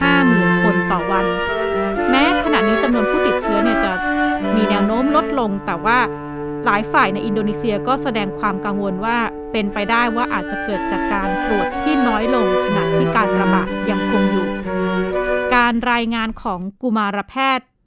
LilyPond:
<<
  \new Staff \with { instrumentName = "flute" } { \time 4/4 \tempo 4 = 123 c''2 d''4 e''4 | f''4 e''4 d''4 e''4 | fis''4 e''2 fis''4~ | fis''1~ |
fis''1~ | fis''4. g''8 a''4 g''4 | fis''4 d''4 cis''8 d''16 e''16 d''8 cis''8 | b'2 cis''4 d''4 | }
  \new Staff \with { instrumentName = "oboe" } { \time 4/4 a'2 ais'2 | a'8 b'8 cis''4 b'4 a'8 g'8 | fis'4 b'4 a'2~ | a'1~ |
a'1~ | a'2. b'4 | cis''4 b'2 ais'4 | b'2 ais'4 b'4 | }
  \new Staff \with { instrumentName = "viola" } { \time 4/4 f'2. g'4 | f'8 d'8 a'8 g'8 fis'4 e'4 | d'2 cis'4 d'4~ | d'1~ |
d'1~ | d'2 e'4 d'4 | cis'4 fis'4 g'4 fis'8 e'8 | d'2 fis'2 | }
  \new Staff \with { instrumentName = "cello" } { \time 4/4 f2 ais4 a8 g8 | d'4 a4 b4 cis'4 | d'4 g4 a4 d4~ | d1~ |
d1 | d'2 cis'4 b4 | ais4 b4 e4 fis4 | g2 fis4 b4 | }
>>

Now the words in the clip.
50,000 คนต่อวัน แม้ขณะนี้จำนวนผู้ติดเชื้อเนี่ยจะมีแนวโน้มลดลง แต่ว่าหลายฝ่ายในอินโดนีเซียก็แสดงความกังวลว่าเป็นไปได้ว่าอาจจะเกิดจากการตรวจที่น้อยลงขณะที่การระบาดยังคงอยู่การรายงานของกุมารแพทย์